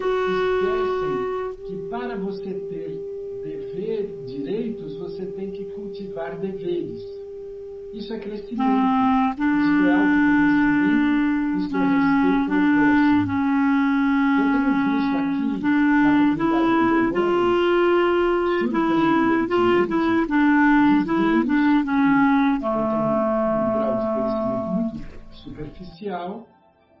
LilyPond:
\new Staff \with { instrumentName = "clarinet" } { \time 4/4 \tempo 4 = 77 fis'2 g'2~ | g'1~ | g'2. c'4 | d'2. cis'4 |
d'4 cis'2. | d'4 e'4 f'2 | e'4 f'8 e'8 d'4 e'8 d'8 | cis'4 a2. | }